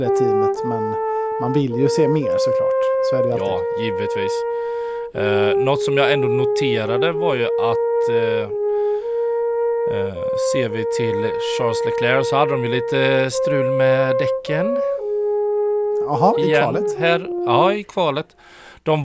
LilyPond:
\new Staff \with { instrumentName = "horn" } { \time 4/4 \tempo 4 = 108 g'4 a'2 ais'4 | c''2 ais'2~ | ais'4~ ais'16 g'4 gis'4.~ gis'16~ | gis'16 g'8 gis'8 ais'2 gis'8.~ |
gis'16 ais'2 c''4 ais'8.~ | ais'1 | c''2 cis''4 gis'4~ | gis'4 ais'4 gis'8 fis'8 f'4 | }